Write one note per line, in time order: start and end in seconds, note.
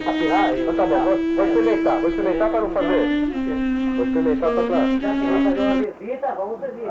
0.00 0.55 D#4
0.56 2.78 E4
2.79 3.32 D4
3.32 4.43 C4
4.43 4.71 A#3
4.71 4.99 C4
5.01 5.56 C#4
5.56 5.83 C4